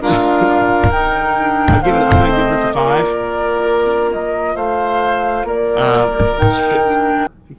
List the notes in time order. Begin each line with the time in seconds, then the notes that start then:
0.00 D4 F4 A#4 F5
0.91 D#4 G5
1.38 D4
1.81 A3 C4 C5 F5
2.29 D#5
2.73 A#3 F4 A#4 D5
4.12 D#5
4.55 A3 C5 F5
5.43 A#3 A#4 D5
6.37 D#3 D#4 G5
6.84 D4